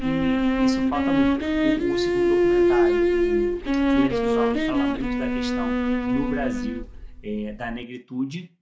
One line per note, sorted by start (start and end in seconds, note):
0.00 0.91 C4
0.93 1.38 C#4
1.40 1.78 D#4
1.78 3.60 F4
3.66 4.10 C#4
4.10 4.55 A#3
4.55 4.72 D#4
4.72 4.95 C#4
5.01 6.83 B3